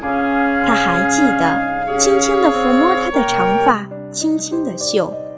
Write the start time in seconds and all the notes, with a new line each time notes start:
0.00 C#3 C#4 G#4 F5
1.85 C#4 G#4 C#5
2.51 C4
3.12 A#3 A#4 G5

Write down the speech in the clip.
他还记得，轻轻地抚摸她的长发，轻轻地嗅，